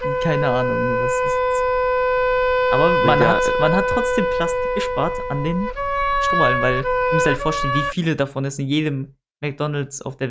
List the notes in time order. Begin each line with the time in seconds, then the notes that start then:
0.00 B4
5.75 C#5
6.82 B4
7.38 C#5